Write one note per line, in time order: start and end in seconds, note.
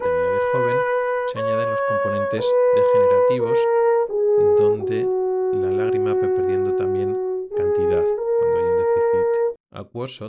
0.00 1.35 B4
1.35 2.37 C#5
2.38 3.38 B4
3.38 4.06 A#4
4.09 4.77 G#4
4.79 7.51 F#4
7.51 8.17 G#4
8.17 9.53 A#4